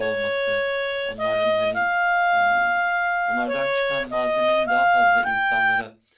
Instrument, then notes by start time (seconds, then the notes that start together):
clarinet
0.00 C#5
1.17 D#5
1.74 F5
3.47 C#5
4.10 D#5
4.66 F5
5.24 G5